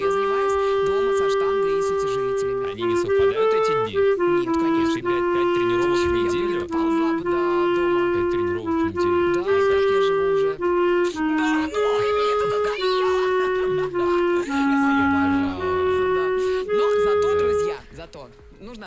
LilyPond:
\new Staff \with { instrumentName = "clarinet" } { \time 4/4 \tempo 4 = 108 g'1~ | g'4 f'8 g'8 a'4 g'8 f'8 | e'4 f'2. | e'4 f'2~ f'8 e'8 |
f'4 g'2 f'4 | dis'4 gis'2 fis'4~ | fis'4 f'4 cis'2 | fis'2 gis'2 | }